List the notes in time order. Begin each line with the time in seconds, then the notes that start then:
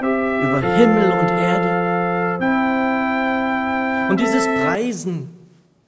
0.00 C4 G4 C5 E5
0.62 F3 A4 F5
2.39 C4 E4 G5
4.16 A4 E5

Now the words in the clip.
über Himmel und Erde. Und dieses Preisen